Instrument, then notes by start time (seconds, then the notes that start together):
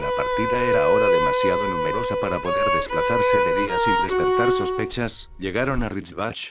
violin
0.00 B4
2.44 C#5
2.89 B4
3.67 A#4
4.08 F#4